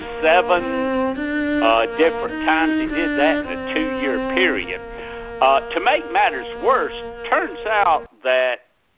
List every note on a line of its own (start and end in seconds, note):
0.00 0.58 A#3
0.58 1.15 C4
1.15 1.72 D4
1.72 2.29 A#3
2.29 2.86 D#4
2.89 3.44 D4
3.44 4.59 C4
4.60 8.06 A#3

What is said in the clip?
seven uh, different times. He did that in a two year period. Uh, to make matters worse, turns out that